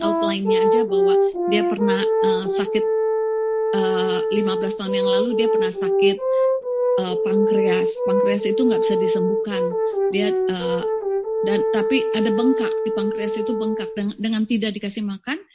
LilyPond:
\new Staff \with { instrumentName = "horn" } { \time 4/4 \tempo 4 = 136 e'4 a'4 g'4 f'4 | ais'8 a'4 g'8 a'2~ | a'2. b'4 | a'4 g'4 c''4 b'4 |
a'2 b'4 a'4~ | a'4. b'8 a'8 g'8 fis'4 | b'8 a'8 g'8 a'2~ a'8~ | a'1 | }